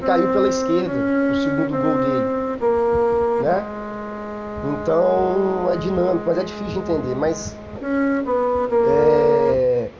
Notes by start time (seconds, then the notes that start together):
0.00 C4
0.85 C#4
1.70 C4
2.60 A#3
3.45 G#3
7.80 C#4
8.25 B3
8.69 A#3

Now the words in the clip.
caiu pela esquerda, o segundo gol dele. Né? Então é dinâmico, mas é difícil de entender. Mas é,